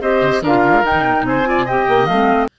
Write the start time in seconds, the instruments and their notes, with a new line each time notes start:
0.00 bassoon C4, clarinet G4, oboe C5, flute D#5
0.41 bassoon D4, clarinet F4, oboe A#4, flute F5
0.84 bassoon D#4, clarinet D#4, flute G5
1.24 bassoon C4, oboe C5, flute G#5
1.44 clarinet F4, oboe D5
1.65 clarinet G4, oboe D#5, flute G5
1.88 bassoon A#3
2.06 bassoon A3, clarinet C4, flute F5